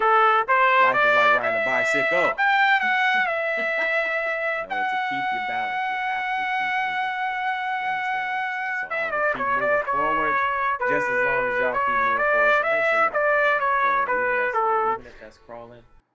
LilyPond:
\new Staff \with { instrumentName = "trumpet" } { \time 4/4 \tempo 4 = 128 a'4 c''4 d''4 e''4~ | e''4 g''4 fis''4 e''4~ | e''2 fis''2~ | fis''1~ |
fis''2. e''8 d''8 | cis''8 d''8 cis''2 b'4~ | b'4 cis''4 d''4 e''4 | d''4 cis''4 b'4 a'4 | }